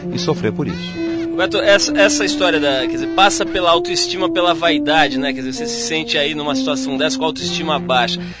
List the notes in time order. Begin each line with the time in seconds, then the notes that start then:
0.00 F3
0.94 E4
1.84 D4
2.78 E4
3.72 F4
4.16 E4
4.65 D4
5.09 C4
5.55 A#3
6.46 C4
7.40 F3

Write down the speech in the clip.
e sofrer por isso. Roberto, essa, essa história da. Quer dizer, passa pela autoestima, pela vaidade, né? Quer dizer, você se sente aí numa situação dessa com a autoestima baixa.